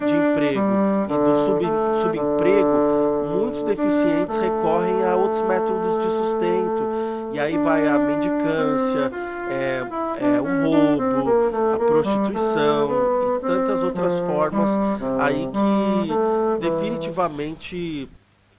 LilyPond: \new Staff \with { instrumentName = "bassoon" } { \time 4/4 \tempo 4 = 112 d'4 g4 d4 a4 | d2. d'4 | a1~ | a2 d'2 |
c'4 f'4. e'8 d'8 cis'8 | d'8 c'8 ais8 a8 ais8 g8 a4 | b4 c'4 f4 g4 | c4 g4 a4 e4 | }